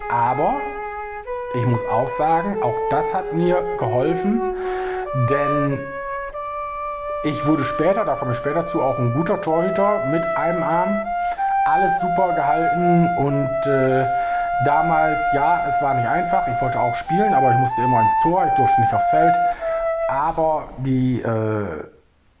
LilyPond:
\new Staff \with { instrumentName = "flute" } { \time 4/4 \tempo 4 = 95 gis'2 b'2 | a'4 gis'4 fis'2 | d''4 cis''4 d''2~ | d''2. e''4~ |
e''4. f''8 g''4 f''4~ | f''4 e''4 f''2~ | f''2. g''4 | a''4 g''4 f''4 e''4 | }